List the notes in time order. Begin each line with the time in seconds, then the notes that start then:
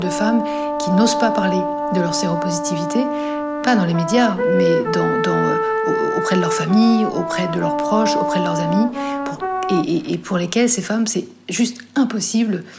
0.00 D4
3.93 E4
4.37 B4
4.84 A4
6.67 F#4
7.13 E4
7.58 D4
8.92 C#4
9.40 F#4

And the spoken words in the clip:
de femmes qui n'osent pas parler de leur séropositivité, pas dans les médias, mais euh, auprès de leur famille, auprès de leurs proches, auprès de leurs amis, et, pour lesquelles ces femmes, c'est juste impossible